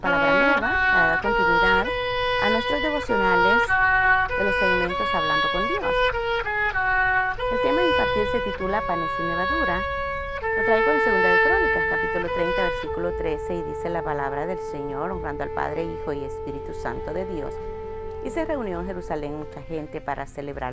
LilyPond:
\new Staff \with { instrumentName = "oboe" } { \time 4/4 \tempo 4 = 98 cis'4 fis'4 ais'4 b'4~ | b'4 ais'4 fis'4 b'4 | cis''4. b'8 ais'8 gis'8 fis'4 | b'2 cis''2~ |
cis''4 a'2. | b'4 a'2.~ | a'1~ | a'1 | }